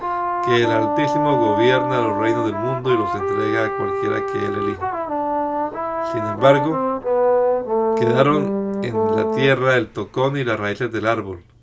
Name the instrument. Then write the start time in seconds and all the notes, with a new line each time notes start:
trombone
0.00 F4
0.61 D4
2.50 E4
2.87 F4
3.18 G4
4.80 F#4
4.93 E4
5.08 D4
5.73 E4
6.37 D4
6.69 C4
7.01 B3
7.65 A3
8.27 G3
8.89 A3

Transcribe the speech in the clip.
que el Altísimo gobierna los reinos del mundo y los entrega a cualquiera que él elija. Sin embargo, quedaron en la tierra el tocón y las raíces del árbol.